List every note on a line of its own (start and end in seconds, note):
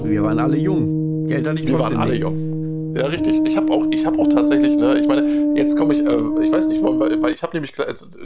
0.00 3.16 D#3
3.16 4.18 D#4
4.18 6.27 D4
6.27 7.33 D#4